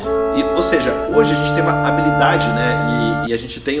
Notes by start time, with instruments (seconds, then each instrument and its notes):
0.00 tuba A3, trombone C#4, saxophone A4, clarinet E5
1.09 tuba D3, trombone D4, clarinet F5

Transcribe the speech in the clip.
E, ou seja, hoje a gente tem uma habilidade né, e, e a gente tem